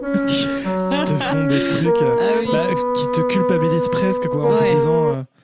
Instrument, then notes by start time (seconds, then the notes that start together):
bassoon
0.00 C#4
0.63 F#3
1.21 C#4
1.83 A#3
2.44 B3
4.40 A#3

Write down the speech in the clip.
qui te font des trucs ah bah, qui te culpabilisent presque quoi en te disant